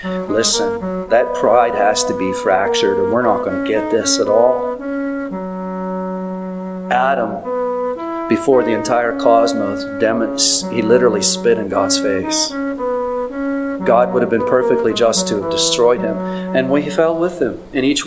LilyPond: \new Staff \with { instrumentName = "bassoon" } { \time 4/4 \tempo 4 = 113 fis8 gis8 ais8 fis8 b2~ | b4 ais4 b8 cis'8 dis'8 cis'8 | b4 cis'4 fis2~ | fis2 b4 e'4 |
dis'4 cis'2 cis4 | fis2 cis'4 dis'8 cis'8 | b4 cis'4 fis4 b8 ais8 | gis8 fis8 e4 fis2 | }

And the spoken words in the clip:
Listen, that pride has to be fractured, or we're not going to get this at all. Adam, before the entire cosmos, he literally spit in God's face. God would have been perfectly just to have destroyed him, and we fell with him. And each